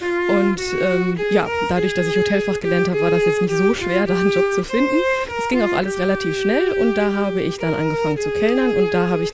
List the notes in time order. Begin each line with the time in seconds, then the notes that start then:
0.01 F4
0.57 F#4
1.17 G#4
1.45 A#4
1.74 G#4
2.62 G4
2.92 G#4
3.48 G4
3.80 F4
4.05 G4
4.68 C5
5.27 A#4
5.53 F4
5.83 G4
7.59 A#4
8.16 G#4